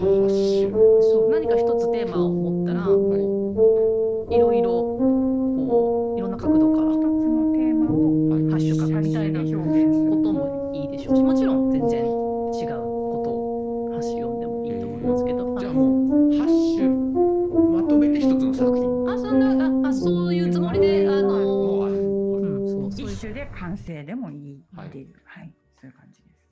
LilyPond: \new Staff \with { instrumentName = "tuba" } { \time 4/4 \tempo 4 = 84 g4 a4 ais4 f4 | g4 a4 ais4 c'4 | ais4 dis'2 dis4~ | dis4. dis'4 cis'4 c'8~ |
c'8 ais2.~ ais8~ | ais4 b4 c'8 d'8 e'8 c'8 | f'8 e'8 d'8 c'8 b4 c'4 | f4 g2. | }